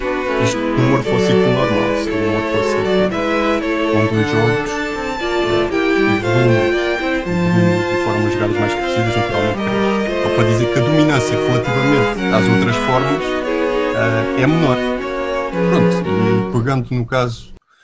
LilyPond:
<<
  \new Staff \with { instrumentName = "violin" } { \time 4/4 \tempo 4 = 116 b'4. cis''8 d''2 | cis''4. d''8 e''4 cis''4 | fis''4 a''2 g''4 | f''8 g''4. a''2~ |
a''8 f''2 dis''4.~ | dis''8 d''4 dis''4 f''4 fis''8~ | fis''8 e''4 dis''8 cis''2 | dis''4 cis''4 b'4 ais'4 | }
  \new Staff \with { instrumentName = "violin" } { \time 4/4 fis'4 e'4 a'4 b'4 | a'2 b'4 a'4~ | a'2 d''4 g'4 | c''4 d''8 c''2~ c''8~ |
c''8 ais'8 c''8 d''8 c''8 ais'4 c''8~ | c''8 ais'2 b'4 ais'8~ | ais'8 b'8 fis'4 gis'4 fis'4~ | fis'2 gis'4 fis'4 | }
  \new Staff \with { instrumentName = "viola" } { \time 4/4 d'8 cis'8 b4 fis'4 e'4~ | e'4 fis'4 e'2 | d'2 f'4 e'4 | f'4. e'8 f'2~ |
f'2~ f'8 g'4 f'8~ | f'4. fis'4 gis'4 cis'8~ | cis'8 b8 cis'8 dis'8 e'8 dis'8 cis'4 | b4 cis'2. | }
  \new Staff \with { instrumentName = "cello" } { \time 4/4 b8 a8 gis4 fis4 gis4 | a4 gis8 fis8 gis4 a4 | d4 d'8 c'8 ais8 a8 ais8 g8 | a4 ais8 c'8 f4 f'4 |
dis'8 d'8 c'8 ais8 a8 g4 a8~ | a8 ais4 dis4 gis4 fis8~ | fis8 gis8 ais8 b4. ais4 | b4 ais4 f4 fis4 | }
>>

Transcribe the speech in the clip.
isto num morfociclo normal, se for um morfociclo com dois jogos, uh, o volume o volume de formas jogadas mais reduzidas naturalmente cresce. Ou para dizer que a dominância relativamente às outras formas uh, é menor. Pronto, e pegando no caso,